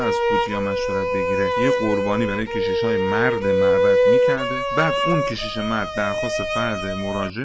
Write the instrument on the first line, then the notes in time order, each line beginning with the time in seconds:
violin
0.00 A#4
0.48 B4
2.46 A#4
3.41 B4
4.37 C#5
5.38 D#5